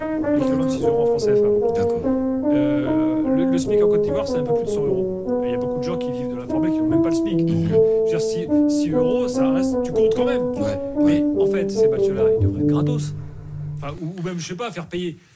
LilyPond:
\new Staff \with { instrumentName = "tuba" } { \time 4/4 \tempo 4 = 148 dis'8 d'8 c'4 ais4 gis4 | ais4 c'4 d'4 dis'4 | c'4 gis4 cis'8 b8 ais8 gis8 | fis4 b2. |
dis'4 e'4 e4 a4~ | a4 d'4 b4 c'4 | b8 a8 b4 cis'4 d'4 | g4 a8 g8 a8 g,8 d4 | }